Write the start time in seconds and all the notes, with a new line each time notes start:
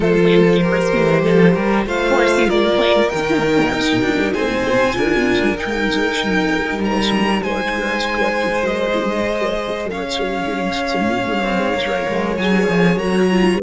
0.00 F3 F4 A4 C5
0.59 G4 A#4
0.95 E3
1.22 F3 A4
1.54 G3 A#4
1.85 A3 F4 C5 F5
2.48 A#3 A#4 D5
3.09 D#3 D#4 G5
3.72 D#4
4.01 D4
4.33 C4 C5 G#5
4.93 D4 F4 A#4
5.57 D#4 G5
6.79 G3 A#5
7.42 G#3 C5 G#5
8.65 G#4 D#5
9.90 C#4 C#5 F5
11.43 C4
11.74 A#3 A#4
12.08 G#3
12.37 F#3 G#4 G#5
12.68 F3
12.95 F#3 F#4 A#5
13.30 F4